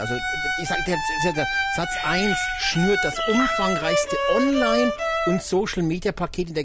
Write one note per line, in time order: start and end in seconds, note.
0.00 0.64 F#5
0.64 0.87 G5
0.90 1.34 A5
1.34 1.80 G5
1.82 2.61 F#5
2.61 2.72 G5
2.74 3.15 F#5
3.15 3.83 E5
3.83 4.06 D5
4.06 4.52 C#5
4.52 4.98 D5
4.98 5.43 E5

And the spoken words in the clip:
Also ich sag, der, der, der Satz 1 schnürt das umfangreichste Online- und Social-Media-Paket in der